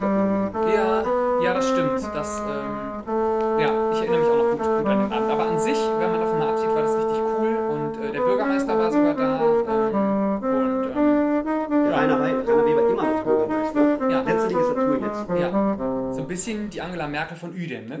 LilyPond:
\new Staff \with { instrumentName = "bassoon" } { \time 4/4 \tempo 4 = 118 g4 a4 b4 c'4 | gis2 a2 | ais4 a8 g8 a2~ | a1 |
b8 cis'8 a8 d'8 c'8 ais8 a8 g8~ | g8 c'4 d'4 dis'8 d'8 c'8~ | c'8 ais4 dis'8 dis8 dis'8 d'8 c'8 | a8 b8 c'8 gis8 f8 g8 c4 | }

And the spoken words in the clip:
das nennen. Ja, ja, das stimmt. Das, ähm, ja, ich erinnere mich auch noch gut, gut an den Abend. Aber an sich, wenn man davon mal absieht, war das richtig cool und äh, der Bürgermeister war sogar da ähm, und ähm, Der Ja. Rainer, Wei- Rainer Weber immer noch Bürgermeister. Ja. Letzte Legislatur jetzt. ja, so ein bisschen die Angela Merkel von Udem, ne?